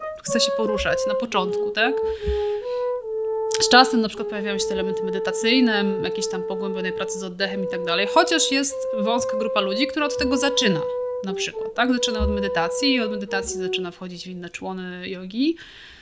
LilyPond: \new Staff \with { instrumentName = "horn" } { \time 4/4 \tempo 4 = 138 dis''8 cis''4 c''16 cis''16 c''4 gis'4 | a'4 gis'4 b'4 a'4~ | a'4. gis'8 a'2~ | a'1~ |
a'4 b'2. | c''2. b'4~ | b'2 g'8 a'8 b'4~ | b'2~ b'8 ais'8 fis'4 | }